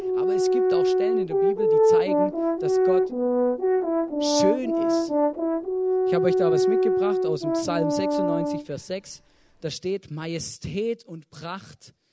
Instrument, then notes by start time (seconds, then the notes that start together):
horn
0.00 F#4
1.29 G4
1.56 A4
2.06 D4
2.33 E4
2.57 F#4
3.09 B3
3.58 F#4
3.82 E4
4.10 D4
4.62 E4
5.08 D4
5.37 E4
5.63 F#4
7.40 E4
7.64 D4